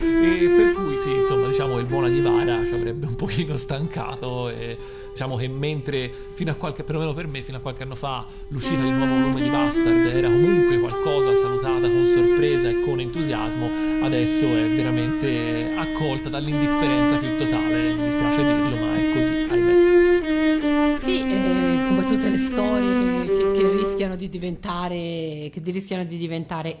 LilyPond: \new Staff \with { instrumentName = "viola" } { \time 4/4 \tempo 4 = 80 e'8 f'8 g'4. f'4. | g'1~ | g'2.~ g'8 c'8~ | c'8 d'8 e'8 f'4 g'4 f'8~ |
f'4. dis'2~ dis'8~ | dis'2 d'4 dis'4 | d'4 dis'4 f'4 dis'8 d'8 | c'2 b4 g4 | }